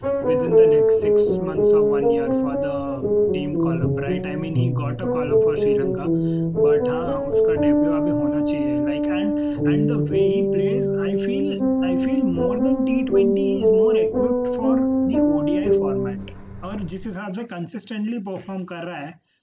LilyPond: \new Staff \with { instrumentName = "tuba" } { \time 4/4 \tempo 4 = 119 cis'8 b8 a4 gis8 fis8 gis4 | ais8 c'8 cis'4 gis8 fis8 e8 cis8 | fis4 b,4 b8 a8 gis8 fis8 | e4 a8 b8 cis'8 a8 d'4~ |
d'2. d4 | g2. c'4~ | c'8 b8 c'4 g4 a4 | b4 c'4 d'4 g4 | }